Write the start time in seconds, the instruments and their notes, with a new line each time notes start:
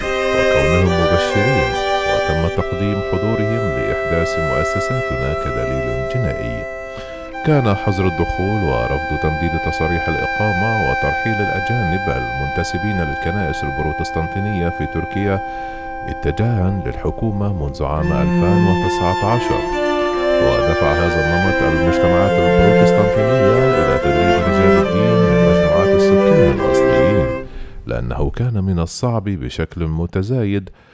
0.00 cello C4, viola G4, violin C5 D#5
0.85 cello B3, violin D5 G5
1.29 violin C5
1.74 violin D5
2.55 cello C4, violin C5 E5
7.07 viola E4
7.32 violin G5
17.97 cello F3, viola F4, violin A5
18.85 cello F4
19.26 cello E4
19.69 cello D4, violin D5
20.15 cello C4
20.56 cello A#3, violin G5
21.43 cello C4, viola E4, violin C5
21.86 violin F5
22.27 cello F3, viola A4
23.13 cello C4, viola G4, violin E5
23.59 cello B3
24.01 cello A3, viola F4, violin F5
24.41 cello G3, viola G4, violin E5
24.83 cello F3, viola A4, violin D5
25.71 cello G3, viola G4
26.17 violin B4
26.35 viola F4
26.55 cello C3, viola E4, violin G4 C5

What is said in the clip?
وكونهم مبشرين وتم تقديم حضورهم لإحداث مؤسساتنا كدليل جنائي. كان حظر الدخول ورفض تمديد تصاريح الإقامة وترحيل الأجانب المنتسبين للكنائس البروتستانتينية في تركيا اتجاها للحكومة منذ عام 2019 ودفع هذا النمط المجتمعات البروتستانتينية إلى تدريب رجال الدين من مجموعات السكان الأصليين لأنه كان من الصعب بشكل متزايد